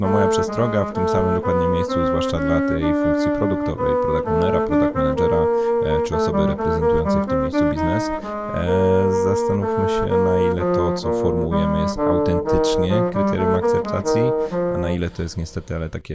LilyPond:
\new Staff \with { instrumentName = "bassoon" } { \time 4/4 \tempo 4 = 128 a4 gis4 a4 b4 | c'4 cis'4 d'2 | b4 a4 d'8 c'8 ais4~ | ais4 a8 g8 a8 ais8 g8 c'8 |
d'8 dis'4 gis4 ais4.~ | ais8 a4 ais4 f4 ais,8~ | ais,8 g4 d4 dis4 f8 | g8 a8 ais8 gis8 dis4 f4 | }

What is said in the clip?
no moja przestroga w tym samym dokładnie miejscu, zwłaszcza dla tej funkcji produktowej, product ownera, product managera, e, czy osoby reprezentującej w tym miejscu biznes, biznes, e, zastanówmy się, na ile to, co formułujemy, jest autentycznie kryterium akceptacji, a na ile to jest niestety, ale takie